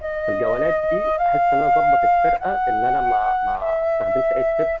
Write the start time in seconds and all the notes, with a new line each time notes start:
0.00 D#5
1.18 F5
2.38 F#5
3.58 E5